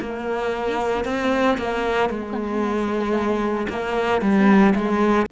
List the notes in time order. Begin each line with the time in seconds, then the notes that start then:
0.00 A#3
1.04 C4
1.57 A#3
2.09 G#3
3.69 A#3
4.21 G3
4.75 G#3